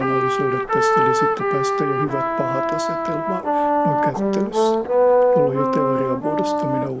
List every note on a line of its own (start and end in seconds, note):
0.00 0.67 G4
0.68 1.37 A4
1.39 2.08 G4
2.08 3.44 E4
3.44 4.13 D4
4.16 4.50 G3
4.50 4.84 A3
4.85 5.52 B3
5.52 6.20 C4
6.20 6.89 D4